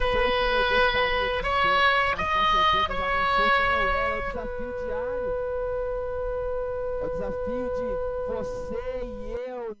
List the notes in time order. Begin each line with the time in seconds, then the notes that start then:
0.00 B4
1.43 C#5
2.17 D#5
2.89 C#5
4.34 B4